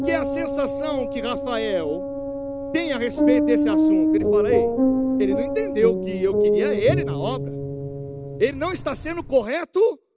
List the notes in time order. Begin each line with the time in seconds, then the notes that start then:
0.00 C#4
3.16 D4
3.67 D#4
4.22 G#3
4.51 A#3
4.76 C4
5.29 C#4
5.80 F#3
6.31 G#3
6.87 C#3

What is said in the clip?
que é a sensação que Rafael tem a respeito desse assunto? Ele fala, ei, ele não entendeu que eu queria ele na obra. Ele não está sendo correto